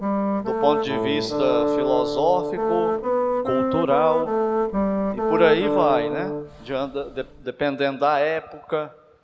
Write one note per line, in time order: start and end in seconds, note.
0.00 0.43 G3
0.44 0.85 A3
0.85 1.28 A2
1.28 2.55 D3
2.55 2.98 A3
3.02 3.43 B3
3.43 3.86 C4
3.87 4.24 B3
4.24 4.67 A3
4.72 5.15 G3
5.16 5.58 A3
5.58 6.43 D3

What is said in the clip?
do ponto de vista filosófico, cultural, e por aí vai, né? De, de, dependendo da época.